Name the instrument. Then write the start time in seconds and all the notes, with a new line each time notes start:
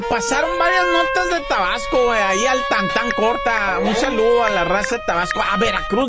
oboe
0.00 A#4
0.44 C5
1.35 C#5
4.03 C5
4.94 D#5